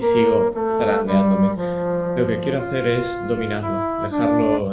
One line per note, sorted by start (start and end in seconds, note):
0.00 0.51 A#3
0.54 1.05 A3
1.05 1.55 G3
1.55 2.57 F3
2.57 3.58 F4
3.61 4.10 E4
4.10 4.60 D4